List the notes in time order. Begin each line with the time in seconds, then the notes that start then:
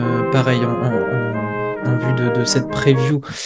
0.00 E3 C4 G4 C5
0.42 F3 F4 G#4
0.89 G3 A#3 D#4 A#4
1.32 G#3 C5
1.76 D#3 G3 A#4
1.99 F3 G#3
2.23 G3 A#3
2.45 D#3 G3
2.67 G#3 C5
2.91 A#3 C#5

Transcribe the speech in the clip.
pareil, en, vue de, cette preview